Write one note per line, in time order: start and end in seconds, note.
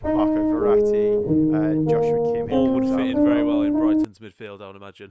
0.04 0.59 D#4
0.59 1.21 G#3
1.26 1.86 D#3
1.86 2.48 A#3
2.51 3.13 C4
3.13 3.73 D4
3.73 4.05 D#4